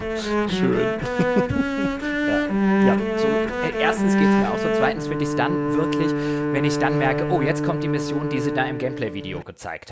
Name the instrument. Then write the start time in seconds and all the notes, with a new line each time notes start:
cello
0.00 A3
0.24 G#3
0.50 F#3
0.73 A3
1.02 B3
1.50 C#4
2.00 D4
2.49 G3
2.98 A3
3.49 B3
3.73 A3
3.96 G3
4.46 A3
4.94 D3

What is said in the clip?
Schön. ja, ja, so äh, erstens geht's mir auch so und zweitens finde ich es dann wirklich, wenn ich dann merke, oh, jetzt kommt die Mission, die sie da im Gameplay-Video gezeigt